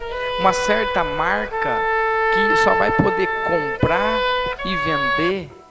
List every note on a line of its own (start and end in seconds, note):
0.00 1.51 B4
1.51 3.79 A4
3.79 4.55 B4
4.57 5.32 C#5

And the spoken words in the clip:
Uma certa marca que só vai poder comprar e vender